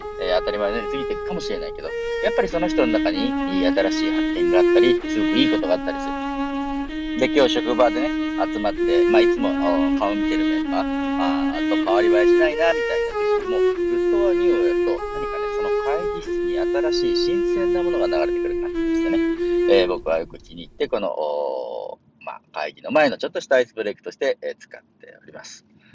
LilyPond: \new Staff \with { instrumentName = "viola" } { \time 4/4 \tempo 4 = 96 gis'2. ais'4 | dis'4 cis'4 dis'4 f'4 | dis'4 cis'2 dis'4~ | dis'2 f'4 cis'4 |
dis'4 cis'4. dis'8 f'4 | ais'4 gis'8 fis'8 f'2 | gis'2 f'2~ | f'2 e'4 f'4 | }